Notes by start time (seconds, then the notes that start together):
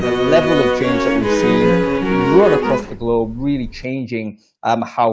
0.00 B2 B3 F#4 D#5
0.45 B3
0.80 A#3 C#4 C#5
1.20 G#3 D#4 G#4 B4
1.41 F#3
1.62 F3 C#4
1.85 C#3
2.01 F#3 F#4 A#4
2.22 G#3
2.43 B3 D#4 G#4
2.60 G#3 B3 A#4
2.71 B4